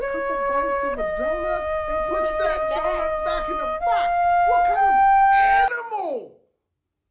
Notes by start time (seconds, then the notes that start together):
0.00 C#5
0.96 D#5
3.80 F5
4.74 G5